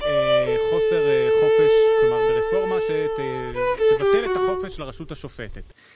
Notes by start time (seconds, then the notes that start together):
0.00 D5
0.45 A4
3.53 B4
3.78 A4
3.99 G4
4.24 F#4